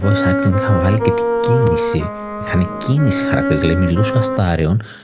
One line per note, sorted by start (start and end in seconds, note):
0.01 0.51 C#4
0.51 0.99 C4
0.99 1.97 A#3
1.98 2.95 G#3
2.95 3.93 C#4
3.94 4.39 C4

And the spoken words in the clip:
voice acting είχαν βάλει και την κίνηση είχαν κίνηση χαρακτήρες, δηλαδή μιλούσε αστάριον